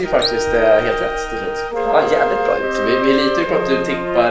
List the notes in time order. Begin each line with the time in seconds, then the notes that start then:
0.00 D#3 A#4 D#5 G5
1.69 A#3 G#4 C5 F5
2.59 C4 G4 D#5
3.01 D5
3.45 F3 G#4 D#5
3.87 F4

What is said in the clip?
ju faktiskt eh, helt rätt till slut. Ja, jävligt bra ut. Vi, vi litar ju på att du tippar